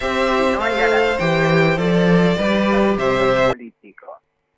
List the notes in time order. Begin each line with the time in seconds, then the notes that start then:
0.00 C4 G4 C5 E5
0.57 A3 A4 F5
1.19 E3 G4 G5
1.77 F3 A4 D5
2.37 G3 G4 B4
2.97 C3 C5 E5